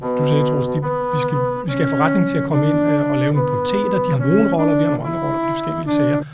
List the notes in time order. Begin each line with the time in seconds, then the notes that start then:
0.00 B2
0.81 B3
1.67 C#4
2.50 D4
3.33 B3
4.18 C#4
4.56 D4
5.03 E4
5.85 D4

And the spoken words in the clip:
du sagde, Troels, de, vi, skal, vi skal have forretning til at komme ind øh, og lave nogle prioriteter. De har nogle roller, vi har nogle andre roller på de forskellige sager,